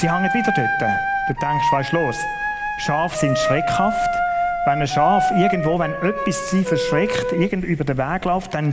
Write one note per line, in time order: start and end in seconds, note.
0.00 1.32 G5
1.36 1.77 A#5
1.77 3.10 G#5
3.11 3.55 D#5
3.55 4.87 F5
4.88 5.32 F#5
5.32 5.53 F5
5.53 5.75 D#5
5.78 6.64 C#5
6.64 7.52 B4